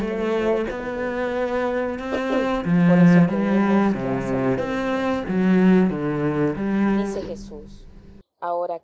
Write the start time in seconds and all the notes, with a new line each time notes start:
0.00 A3
0.70 B3
1.99 C4
2.64 F3
3.28 G3
3.94 C3
4.58 C4
5.28 F#3
5.90 D3
6.55 G3